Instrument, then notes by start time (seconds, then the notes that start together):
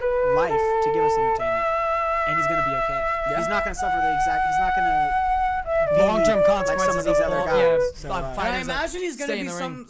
flute
0.00 B4
0.49 A4
1.38 E5
3.76 F#5
5.64 E5
5.86 D5
6.10 E5
6.33 D5
6.57 C#5
7.04 D5
7.24 C#5
7.48 B4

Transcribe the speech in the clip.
life to give us entertainment, and he's going to be okay. Yeah. He's not going to suffer the exact. He's not going to Long-term consequences like some of these of other long- yeah, so, but uh, I imagine he's gonna be some ring.